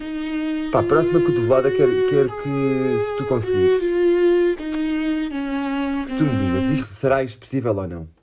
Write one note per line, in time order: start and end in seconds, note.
0.00 0.75 D#4
0.75 1.51 F4
1.51 2.26 F#4
2.28 3.42 G#4
3.43 3.79 F#4
3.79 4.55 F4
4.58 5.30 D#4
5.30 6.06 C#4
6.08 6.83 C4